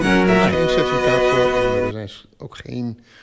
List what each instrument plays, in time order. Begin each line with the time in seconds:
0.00 cello F#3, viola C#4, violin A#4 F#5
0.27 viola F#4, violin E5
0.49 cello B3, violin B4 D#5